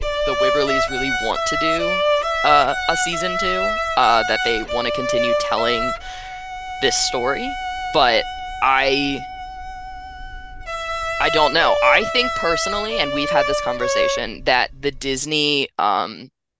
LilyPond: \new Staff \with { instrumentName = "violin" } { \time 4/4 \tempo 4 = 135 d''4. e''8 fis''4 e''4 | d''4 e''4 fis''4 e''4~ | e''4 fis''4. d''4.~ | d''8 e''4 fis''2~ fis''8~ |
fis''1~ | fis''1 | e''2 d''4 e''4~ | e''4 d''2 cis''4 | }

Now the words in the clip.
the Wibberleys, really want to do uh, a season two. Uh, that they want to continue telling this story, but I I don't know. I think personally, and we've had this conversation, that the Disney um,